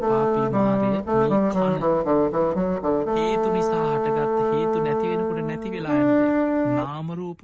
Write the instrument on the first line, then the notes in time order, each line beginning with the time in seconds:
bassoon
0.00 A3
0.51 G3
1.06 A3
1.28 G3
1.53 F#3
1.79 E3
2.04 D3
2.32 E3
2.54 F#3
2.82 D3
3.05 A3
5.85 D4